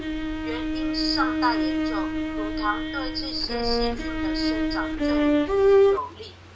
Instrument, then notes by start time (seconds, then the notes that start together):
viola
0.00 D#4
3.48 A#3
3.98 D#4
4.98 D4
5.47 G4